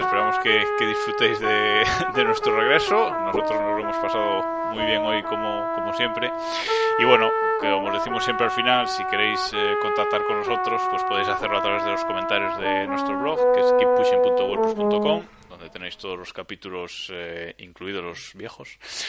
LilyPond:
\new Staff \with { instrumentName = "trombone" } { \time 4/4 \tempo 4 = 126 fis'4 gis'2 fis'4~ | fis'8 gis'16 a'16 gis'4 fis'8 e'8 dis'4 | e'2 dis'4 e'4~ | e'2 a'2 |
d'8 e'8 fis'2. | gis'2 fis'2 | e'2~ e'8 d'8 cis'4 | b2~ b8 a8 gis4 | }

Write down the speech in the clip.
Esperamos que, disfrutéis de, de nuestro regreso. Nosotros nos lo hemos pasado muy bien hoy, como, siempre. Y bueno, como os decimos siempre al final, si queréis eh, contactar con nosotros, pues podéis hacerlo a través de los comentarios de nuestro blog, que es keeppushing.wordpress.com, donde tenéis todos los capítulos, eh, incluidos los viejos.